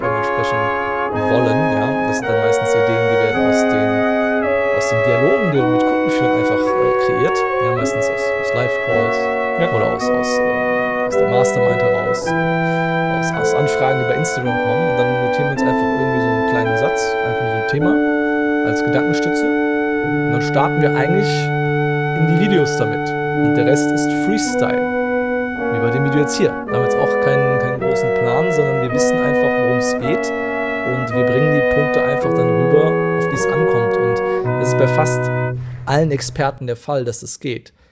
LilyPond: <<
  \new Staff \with { instrumentName = "trumpet" } { \time 4/4 \tempo 4 = 54 cis''4 gis''4 fis''2 | e''4 fis''4 cis''4 e''4~ | e''4 dis''4 e''4 g''4 | fis''4 g''4 a''4 g''4 |
fis''1~ | fis''1 | d''4 e''4 dis''4 e''4 | dis''4 cis''2 b'4 | }
  \new Staff \with { instrumentName = "horn" } { \time 4/4 gis'2 cis''4 dis''4 | cis''4 b'4. ais'16 c''16 cis''4~ | cis''4 b'2. | c''4 b'4 a'2~ |
a'1~ | a'2 b'4 fis'4~ | fis'1~ | fis'4 gis'4 fis'2 | }
  \new Staff \with { instrumentName = "trombone" } { \time 4/4 f'4 dis'4 ais'4 gis'4~ | gis'4 fis'2 gis'4 | fis'2 b4 e'4~ | e'4 d'4 e'2 |
d'1~ | d'2. cis'4 | b4 ais4 b4 cis'4 | b2 ais4 dis'4 | }
  \new Staff \with { instrumentName = "tuba" } { \time 4/4 cis'4 c'4 ais4 c'4 | cis'4 dis'4 fis'4 cis'4 | ais4 b4 g8 fis8 e4 | a4 b4 c'4 cis'4 |
d'2 d2~ | d4 d'4 b4 ais4 | gis4 fis4 b4 ais4 | b4 e4 fis4 b,4 | }
>>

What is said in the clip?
irgendwann sprechen wollen. Ja, das sind dann meistens Ideen, die werden aus den, aus den Dialogen, die wir mit Kunden führen, einfach äh, kreiert. Ja, meistens aus, aus Live-Calls ja. oder aus, aus, ähm, aus der Mastermind heraus, äh, aus, aus Anfragen, die bei Instagram kommen. Und dann notieren wir uns einfach irgendwie so einen kleinen Satz, einfach nur so ein Thema als Gedankenstütze. Und dann starten wir eigentlich in die Videos damit. Und der Rest ist Freestyle. Wie bei dem Video jetzt hier. Da haben wir jetzt auch keinen, keinen großen Plan, sondern wir wissen einfach, worum es geht. Und wir bringen die Punkte einfach dann rüber, auf die es ankommt. Und das ist bei fast allen Experten der Fall, dass es das geht.